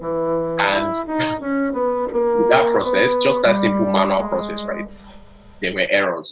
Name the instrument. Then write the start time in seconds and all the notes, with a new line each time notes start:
bassoon
0.00 E3
0.71 E4
1.06 D#4
1.40 C#4
1.72 B3
2.12 A#3
2.82 B3
3.45 G3
4.18 G#3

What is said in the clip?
And that process, just that simple manual process, right? There were errors.